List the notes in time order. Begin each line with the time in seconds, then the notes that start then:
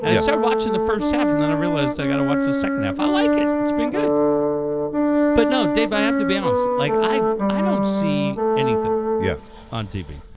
0.00 A3
0.97 D4
1.97 C#4
2.96 D4
3.91 D3
4.91 D4
5.91 C#4
6.41 B3
6.86 A3
7.38 G3
8.35 A3